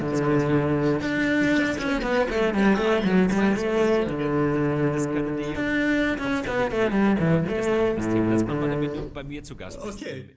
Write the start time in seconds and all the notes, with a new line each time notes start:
0.00 D3
1.00 D4
1.78 C#4
2.02 B3
2.29 A3
2.53 G3
2.77 A3
3.04 F#3
3.31 G3
3.56 A3
4.06 D3
5.54 D4
6.18 C#4
6.46 B3
6.71 A3
6.91 G3
7.19 E3
7.48 A3
7.97 A2
8.46 D3